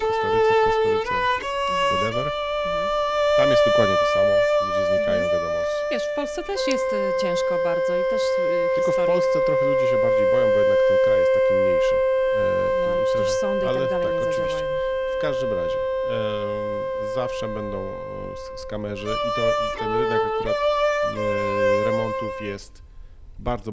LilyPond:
\new Staff \with { instrumentName = "violin" } { \time 4/4 \tempo 4 = 85 a'4. b'8 cis''4 d''4~ | d''1~ | d''4~ d''16 c''2~ c''8.~ | c''1~ |
c''1~ | c''1~ | c''2. d''4 | a'4 d''4 c''2 | }